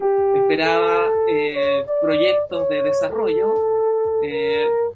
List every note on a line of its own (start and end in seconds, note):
0.00 0.60 G4
0.62 1.53 A4
1.53 1.84 C#5
1.86 2.48 D5
2.50 3.09 C#5
3.09 4.30 A4
4.30 4.92 A#4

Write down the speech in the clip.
Esperaba eh, proyectos de desarrollo eh,